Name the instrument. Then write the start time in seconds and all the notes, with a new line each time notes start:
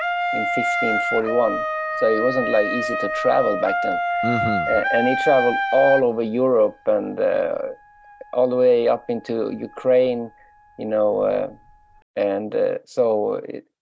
trumpet
0.00 F5
1.25 D#5
3.65 F5
4.83 G5
6.02 G#5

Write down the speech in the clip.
in 1541 so it wasn't like easy to travel back then hmm A- and he traveled all over europe and uh, all the way up into ukraine you know uh, and uh, so it,